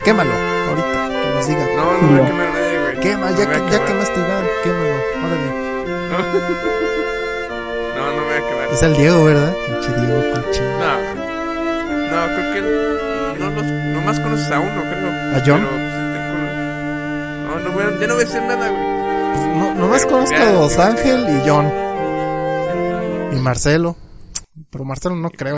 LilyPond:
<<
  \new Staff \with { instrumentName = "violin" } { \time 4/4 \tempo 4 = 82 f''4 e''8 d''8 c''4 d''4 | e''1 | f''2~ f''16 d''4.~ d''16~ | d''2.~ d''16 e''8.~ |
e''16 f''4 e''4 f''4.~ f''16~ | f''1 | d''4 ais'2 c''4 | d''2 c''2 | }
  \new Staff \with { instrumentName = "flute" } { \time 4/4 c''4. b'8 a'4. b'8 | c''1~ | c''2~ c''16 ais'4.~ ais'16~ | ais'4~ ais'16 f'4 ais'4 a'8.~ |
a'1~ | a'1~ | a'4 g'2 f'4~ | f'4 g'2 f'8 dis'8 | }
  \new Staff \with { instrumentName = "cello" } { \time 4/4 a'4 g'4 a'8 g'8 f'4 | g'2 a'4 ais'8 g'8 | f'1~ | f'4~ f'16 d'4 g'4 e'8.~ |
e'16 d'4. cis'8 d'4.~ d'16~ | d'1~ | d'2 dis'4 c'4 | ais2. a4 | }
  \new Staff \with { instrumentName = "tuba" } { \time 4/4 f4 c'4 f'8 e'8 d'4 | c'4 ais4 a4 c'4 | f4 a4~ a16 ais4.~ ais16~ | ais4.~ ais16 a8 g4 cis'8.~ |
cis'16 d'4 a4 d4.~ d16~ | d1 | f4 g2 a4 | ais4 g4 dis4 f4 | }
>>